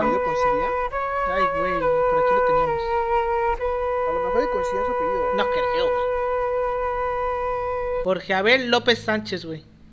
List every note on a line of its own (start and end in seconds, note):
0.00 0.90 B4
0.91 1.80 C#5
1.80 2.66 B4
2.66 3.56 A#4
3.58 8.05 B4